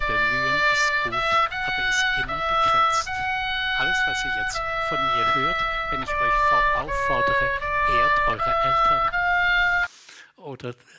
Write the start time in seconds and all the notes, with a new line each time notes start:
0.00 D5
1.10 E5
1.51 F#5
2.27 E5
3.06 F#5
4.54 E5
6.07 D5
6.87 C#5
7.60 D5
8.38 E5
9.11 F5